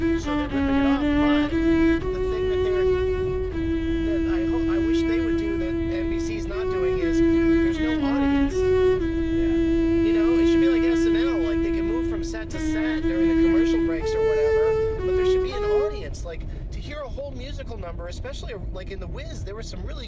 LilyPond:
\new Staff \with { instrumentName = "viola" } { \time 4/4 \tempo 4 = 120 e'8 d'8 cis'4 d'4 e'4 | fis'2. e'4~ | e'1~ | e'4 fis'4 e'4. dis'8 |
cis'4 fis'4 e'2~ | e'1~ | e'4 dis'4 e'2 | a'2 fis'4 gis'4 | }